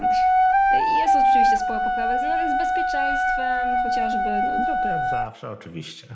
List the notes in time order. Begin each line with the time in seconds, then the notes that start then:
0.00 F#5
0.52 G5
0.78 A5
1.05 G5
1.58 F#5